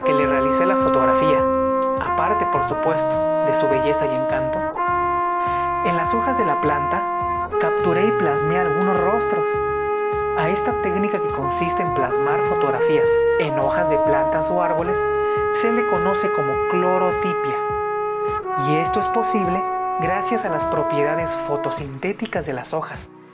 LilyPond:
\new Staff \with { instrumentName = "trombone" } { \time 4/4 \tempo 4 = 88 c'2. f'4 | dis'2. f'4~ | f'2. gis'4~ | gis'1~ |
gis'8. f'4 gis'4 ais'4 dis'16~ | dis'4.~ dis'16 gis'2~ gis'16~ | gis'2. fis'4~ | fis'2 e'2 | }